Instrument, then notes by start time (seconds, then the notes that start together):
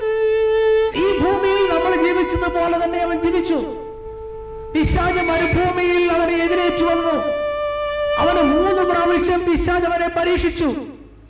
violin
0.00 A4
0.94 B4
2.78 A4
6.46 D5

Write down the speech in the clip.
ഈ ഭൂമിയിൽ നമ്മൾ ജീവിച്ചത് പോലെ തന്നെ അവൻ ജീവിച്ചു. പിശാജ് മരുഭൂമിയിൽ അവനെ എതിരേറ്റു വന്നു. അവന് മൂന്ന് പ്രാവശ്യം പിശാജ് അവനെ പരീക്ഷിച്ചു.